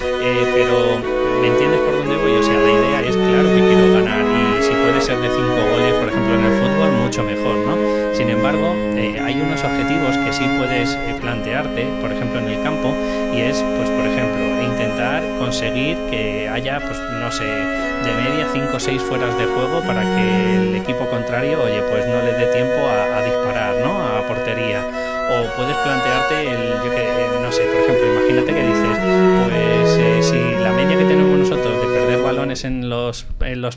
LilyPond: <<
  \new Staff \with { instrumentName = "violin" } { \time 4/4 \tempo 4 = 59 dis''4 b'4 cis''4 dis''4 | e''4 dis''4 cis''4 c''4~ | c''4 f''2 dis''4~ | dis''1~ |
dis''8 e''2 fis''4.~ | fis''8 dis''2.~ dis''8~ | dis''8 e''8 fis''4 dis''4 b'4 | e''4 dis''8 cis''4. dis''4 | }
  \new Staff \with { instrumentName = "violin" } { \time 4/4 b'4 fis'4 gis'4 a'4 | gis'4 fis'8 gis'8 ais'4 gis'4~ | gis'1~ | gis'1~ |
gis'2~ gis'8 fis'4 ais'8~ | ais'8 b'2.~ b'8~ | b'4 cis''4 b'2~ | b'8 ais'8 b'4 ais'4 b'4 | }
  \new Staff \with { instrumentName = "viola" } { \time 4/4 fis'4 dis'4 e'4 fis'4 | b8 cis'8 dis'4 e'8 dis'4.~ | dis'4 cis'2 c'4~ | c'1~ |
c'8 cis'2. fis'8~ | fis'1~ | fis'2. gis'8 fis'8 | e'8 fis'8 gis'4 fis'2 | }
  \new Staff \with { instrumentName = "cello" } { \time 4/4 b4 a4 gis4 fis4 | gis8 ais8 b4 g4 gis4 | gis,4 cis2 gis4~ | gis1~ |
gis8 cis'4 b4 ais4 fis8~ | fis8 b2.~ b8~ | b4 ais4 b4 e'8 dis'8 | gis8 fis8 e4 fis4 b,4 | }
>>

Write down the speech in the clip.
Eh, pero ¿me entiendes por dónde voy? O sea, la idea es, claro que quiero ganar y si puede ser de cinco goles, por ejemplo, en el fútbol, mucho mejor, ¿no? Sin embargo, eh, hay unos objetivos que sí puedes plantearte, por ejemplo, en el campo, y es, pues, por ejemplo, intentar conseguir que haya, pues no sé, de media 5 o 6 fueras de juego para que el equipo contrario, oye, pues no le dé tiempo a, disparar, ¿no? A portería. O puedes plantearte el, yo que, eh, no sé, por ejemplo, imagínate que dices, pues eh, si la media que tenemos nosotros de perder balones en los, en los